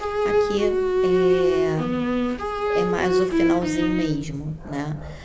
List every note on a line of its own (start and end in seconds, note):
0.00 0.58 G#4
0.58 1.77 F#4
1.77 2.37 B3
2.39 2.99 G#4
2.99 3.29 F#4
3.31 3.61 E4
3.62 4.22 D#4